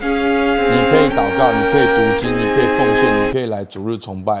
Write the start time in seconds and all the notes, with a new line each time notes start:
0.00 C#4 G#4 F5
0.57 C4
1.09 A#3 A#4 G5
2.22 C4 D#4 G#4 G#5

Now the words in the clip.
你可以祷告，你可以读经，你可以奉献，你可以来逐日崇拜。